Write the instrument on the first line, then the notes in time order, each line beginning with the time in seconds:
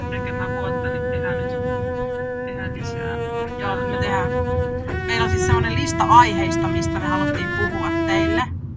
cello
0.00 B3
2.80 A#3
3.48 B3
4.92 F#4
5.61 E4
7.01 D4
7.37 F4
7.70 E4